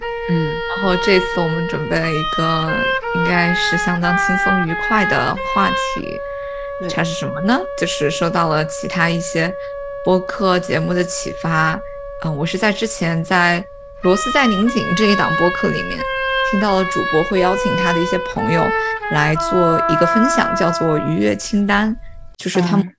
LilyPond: \new Staff \with { instrumentName = "oboe" } { \time 4/4 \tempo 4 = 90 ais'2. dis''4 | c''8 ais'8 gis'4 g'4 gis'4 | c''4 cis''2.~ | cis''1~ |
cis''1~ | cis''4 dis''4 cis''2 | c''4 cis''4 b'4. a'8~ | a'8 gis'8 e'2. | }